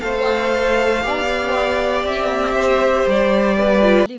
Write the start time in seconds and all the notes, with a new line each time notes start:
0.00 A3 A4 C5 F5
1.02 B3 G4 D5
2.04 C4 E5
2.54 C5
3.06 G3 D5
3.58 B4
3.82 F4